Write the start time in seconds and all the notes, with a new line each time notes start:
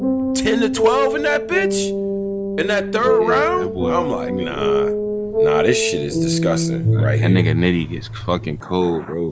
0.00 C4
0.76 A3
1.51 G3
3.02 A3
3.79 B3
4.58 G#3
5.32 A3
6.11 E3
6.83 A2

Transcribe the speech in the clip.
ten to twelve in that bitch, in that third Yeah, that round. boy- I'm like, nah, nah. This shit is disgusting, right That here. nigga Nitty gets fucking cold, bro.